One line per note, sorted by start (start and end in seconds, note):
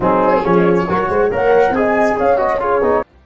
0.00 0.44 F#3
0.00 0.43 C4
0.00 0.42 D#4
0.00 0.44 G#4
0.43 0.87 F3
0.43 0.87 C#4
0.43 0.87 G#4
0.43 1.31 C#5
0.87 1.09 F#3
0.87 1.31 F#4
0.87 1.08 A#4
1.08 1.30 G#3
1.08 1.30 C5
1.31 1.70 A#3
1.31 1.74 A#4
1.31 1.75 C#5
1.31 1.74 F#5
1.70 2.14 C4
1.70 2.36 G#4
1.70 2.17 D#5
1.70 2.17 G#5
2.17 2.82 C#4
2.17 2.60 C#5
2.17 2.38 F5
2.36 2.58 F#4
2.36 2.60 D#5
2.59 2.81 F4
2.59 3.03 G#4
2.59 3.03 C#5
2.82 3.03 B3
2.82 3.03 D#4